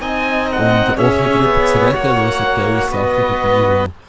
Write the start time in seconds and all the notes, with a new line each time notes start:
0.00 C4 D#4 D#5 G#5
0.51 F#5
0.95 C#4 G#4 C#5 E5
1.44 B3
1.92 A#3 F#4 F#5
2.89 B3 B4 D#5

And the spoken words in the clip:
und auch ein bisschen darüber zu reden, weil es hat teilweise Sachen dabei, die